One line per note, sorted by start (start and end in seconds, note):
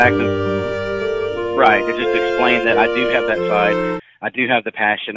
0.00 0.66 G2
0.00 1.33 G4
0.00 1.98 A#4
0.00 1.67 D5
0.66 0.99 G3
0.99 1.32 A3
1.33 1.99 A#3
1.33 3.65 F4
1.67 1.99 D#5
1.99 2.66 A3
1.99 2.68 C5
1.99 2.66 F5
2.66 3.34 A#3
2.66 3.35 A#4
2.66 3.32 D5
3.32 4.00 F3
3.32 4.00 A4
3.32 3.98 C5
3.65 3.98 D#4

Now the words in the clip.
fact of hmm right. It's just to explain that I do have that side. I do have the passion.